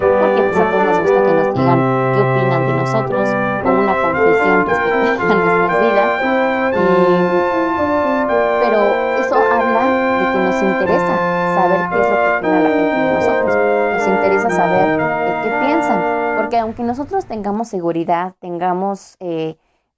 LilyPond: <<
  \new Staff \with { instrumentName = "trumpet" } { \time 4/4 \tempo 4 = 116 d''2. e''4~ | e''2 d''4 e''4 | f''4 g''4 f''4 g''4~ | g''4 a''2. |
g''2 a''8 g''4.~ | g''4 a''2 f''4 | g''2 f''2 | g''4 f''2. | }
  \new Staff \with { instrumentName = "horn" } { \time 4/4 g'4 a'4 g'2~ | g'1 | a'4 ais'4 a'4 d''4 | c''2. d''4~ |
d''4 c''2.~ | c''2. d''4 | ais'4 c''2 ais'4~ | ais'1 | }
  \new Staff \with { instrumentName = "trombone" } { \time 4/4 b4 a8 d'8 b4 c'4~ | c'2 g4 c'4~ | c'8 f'4 e'8 f'2 | e'4 f'2.~ |
f'4 e'4 f'2 | e'4 f'2. | dis'2. d'4 | dis'2 d'2 | }
  \new Staff \with { instrumentName = "tuba" } { \time 4/4 g4 fis4 g4 c4~ | c2 b4 c'4 | a8 d'8 ais8 c'8 f4 ais4 | c'4 f4 f'8 e'8 d'8 c'8 |
ais2 a8 ais8 c'4~ | c'4 f2 ais4 | dis'8 d'8 c'8 ais8 gis4. g8 | f8 dis8 ais2. | }
>>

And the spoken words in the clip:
porque pues a todos nos gusta que nos digan qué opinan de nosotros o una confesión respecto a nuestras vidas. Y, pero eso habla de que nos interesa saber qué es lo que opina la gente de nosotros, nos interesa saber eh, qué piensan, porque aunque nosotros tengamos seguridad, tengamos, eh,